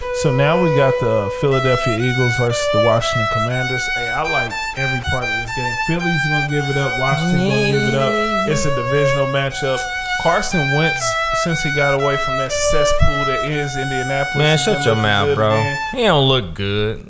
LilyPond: \new Staff \with { instrumentName = "violin" } { \time 4/4 \tempo 4 = 120 b'2. e''4 | fis''4 d''4 e''4 fis''4~ | fis''8 g''8 a''8 g''8 fis''8 g''8 a''4 | g''4 fis''2 gis''8 fis''8 |
e''4 cis''2 fis''4~ | fis''4 g''4 e''4 fis''4 | e''4 d''4 e''4 fis''4~ | fis''2. a''4 | }